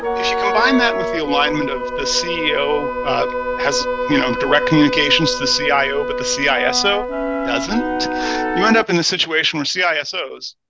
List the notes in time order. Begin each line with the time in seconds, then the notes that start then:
0.00 A#3 F#4 C#5 F#5
0.62 E5
1.20 B3 B4 D#5
6.47 B3
7.08 C#4 E5
7.67 B2 D#4 F#5
8.22 A4